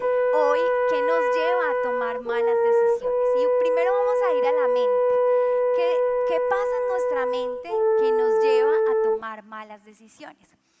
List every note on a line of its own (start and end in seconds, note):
0.00 2.24 B4
2.25 3.00 A#4
3.01 7.69 B4
7.69 9.19 A4